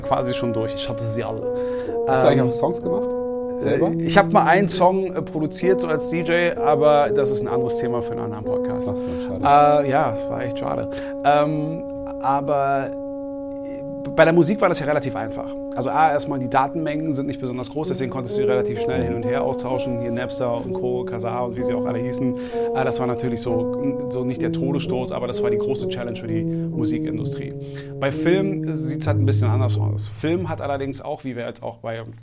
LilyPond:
\new Staff \with { instrumentName = "tuba" } { \time 4/4 \tempo 4 = 64 cis'4. b8 ais4 b4 | e4 fis4 b4 ais8 gis8 | ais4 b4 cis'2~ | cis'1~ |
cis'2. fis8 gis8 | ais8 b8 cis'4 fis4 b4 | ais4 b4 e8 fis8 gis8 fis8 | e8 dis8 cis4 dis4 gis,4 | }